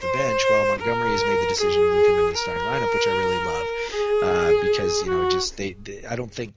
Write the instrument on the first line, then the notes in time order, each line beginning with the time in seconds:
violin
0.00 C5
0.79 A#4
1.58 G#4
2.34 A#4
3.91 G#4
5.06 F#4